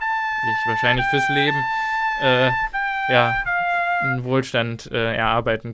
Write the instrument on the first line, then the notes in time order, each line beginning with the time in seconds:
trumpet
0.00 A5
0.97 G5
1.46 A5
2.72 G5
3.45 F5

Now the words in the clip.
sich wahrscheinlich fürs Leben äh, ja, einen Wohlstand äh, erarbeiten